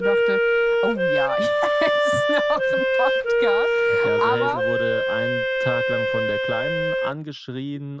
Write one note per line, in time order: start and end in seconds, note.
0.00 0.96 A#4
0.96 1.28 C5
1.28 2.57 D5
2.57 3.23 C5
3.24 4.54 A#4
4.56 7.13 C5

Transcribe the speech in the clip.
dachte, oh ja, jetzt ist noch ein Podcast. Ja, also Aber- Hazel wurde einen Tag lang von der Kleinen angeschrien.